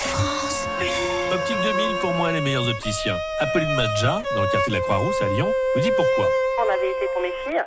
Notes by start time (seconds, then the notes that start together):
0.00 C#5
2.82 D#5
4.23 C#5
4.70 C5